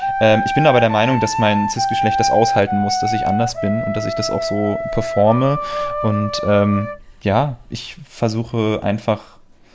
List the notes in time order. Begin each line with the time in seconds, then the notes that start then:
0.00 G5
0.88 A5
1.76 G5
2.64 F#5
3.54 E5
5.25 D5